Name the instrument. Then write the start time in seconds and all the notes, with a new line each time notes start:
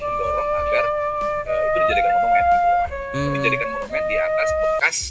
flute
0.00 D5
1.45 D#5
1.90 F5
2.89 C#5
3.89 D#5